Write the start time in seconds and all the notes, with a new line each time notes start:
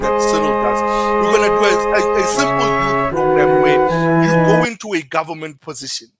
0.00 G#3 G#4 C5 D#5
2.34 C#3 C#5 E5
3.11 D#3 F#4 B4 F#5
3.89 E3 E4 G#5
4.32 D#4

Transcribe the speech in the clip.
that Cyril does. We're to do a, a, a, simple youth program where you go into a government position.